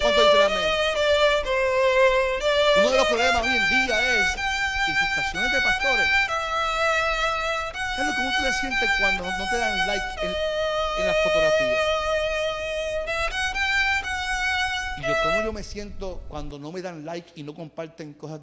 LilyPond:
\new Staff \with { instrumentName = "violin" } { \time 4/4 \tempo 4 = 124 d''4 dis''4 d''4 c''4~ | c''4 d''4 dis''8 f''8 g''4 | fis''4 g''2 fis''4 | g''4 e''2. |
fis''2 g''4 fis''4~ | fis''4 dis''2.~ | dis''2. e''8 fis''8 | g''4 fis''2 e''4 | }